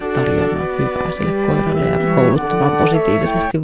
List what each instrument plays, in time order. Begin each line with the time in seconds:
0.00 cello D4, horn F#4, viola A4, flute D5
0.57 cello B3, viola B4
1.18 cello G3, horn G4
1.74 cello E3, flute E5
2.06 viola C#5
2.35 cello D3, horn A4, viola D5, flute F#5
2.92 cello A3, viola C#5, flute E5
3.20 horn E4, flute G5